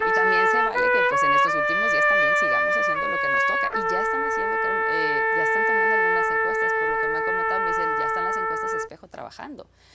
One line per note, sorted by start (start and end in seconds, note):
0.00 0.73 A4
0.74 1.11 B4
1.11 1.47 C#5
1.47 2.95 D5
2.95 3.69 C#5
3.73 8.89 A4